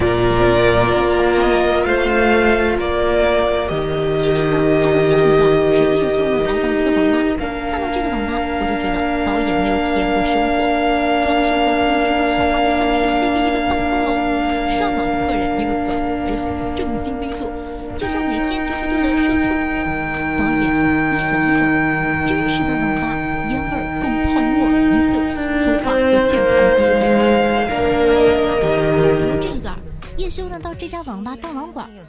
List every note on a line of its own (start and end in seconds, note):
0.00 0.92 A#2
0.00 3.67 F4
0.00 1.86 A#4
0.00 1.38 D5
0.92 1.85 A#3
1.40 1.84 D#5
1.84 2.78 A3
1.84 2.77 C5
1.84 2.76 F5
2.77 3.70 A#3
2.77 25.84 A#4
2.77 3.68 D5
3.67 6.45 D#3
3.67 7.37 G4
3.67 7.38 D#5
6.45 7.37 D#4
7.38 18.01 A#3
7.38 18.01 D4
7.38 17.99 F5
18.00 19.85 D#4
18.00 27.68 D#4
18.00 26.77 G5
19.86 24.01 D#3
24.01 25.36 D#4
25.36 25.82 D4
25.83 26.30 C4
25.83 27.68 C5
26.33 26.76 A#3
26.76 27.68 G#3
26.76 28.14 F5
27.68 28.62 A#3
27.68 28.60 D4
27.68 29.52 A#4
28.14 29.53 D#5
28.61 29.54 D#3
28.61 29.53 G4